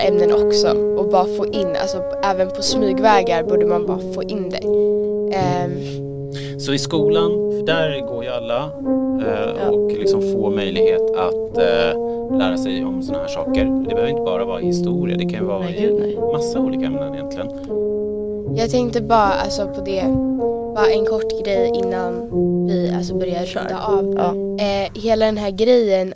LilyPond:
\new Staff \with { instrumentName = "tuba" } { \time 4/4 \tempo 4 = 78 gis2 cis'4. c'8 | ais8 gis8 fis4 gis4 cis4~ | cis4 gis4 cis'4. c'8 | ais8 gis8 g4 a4 ais4 |
c'4 cis'8 c'8 ais4 f4 | fis8 gis8 ais8 c'8 cis'4 gis4 | cis4 cis'4 c'8 ais8 a4 | ais4 f4 fis4 g4 | }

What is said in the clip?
ämnen också Mm. och bara få in, alltså även på smygvägar borde man bara få in det. Ehm, Så i skolan, för där går ju alla eh, och liksom får möjlighet att eh, lära sig om sådana här saker. Det behöver inte bara vara historia, det kan ju vara Nej gud nej. massa olika ämnen egentligen. jag tänkte bara alltså på det, bara en kort grej innan vi alltså börjar Kör. runda av. Ja. Eh, hela den här grejen,